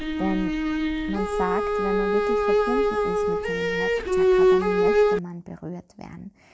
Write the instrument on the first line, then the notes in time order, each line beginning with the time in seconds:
viola
0.00 D#4
1.14 G#4
3.44 A#4
4.06 F#4
4.60 G#4